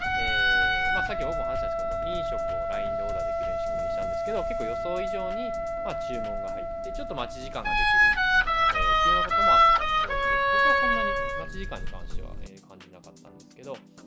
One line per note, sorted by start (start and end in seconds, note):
0.00 1.09 F#5
1.09 7.63 E5
7.64 8.16 G#5
8.16 8.43 F#5
8.46 8.73 E5
8.73 9.28 D#5
9.29 9.79 E5
9.79 10.06 D#5
10.08 11.45 C#5